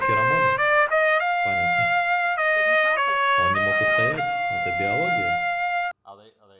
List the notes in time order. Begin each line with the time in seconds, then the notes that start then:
0.00 C5
0.58 D5
0.90 D#5
1.19 F5
2.37 D#5
2.96 C#5
3.54 D#5
4.17 F5